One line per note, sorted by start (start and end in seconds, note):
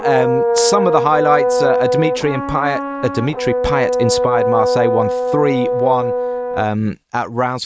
0.00 1.09 A#3
1.09 2.20 B3
2.21 3.32 C#4
3.33 6.65 B3